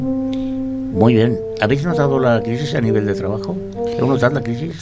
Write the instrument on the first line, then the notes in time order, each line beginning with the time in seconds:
tuba
0.00 C4
0.93 A3
1.88 A#3
2.83 G3
3.75 A#3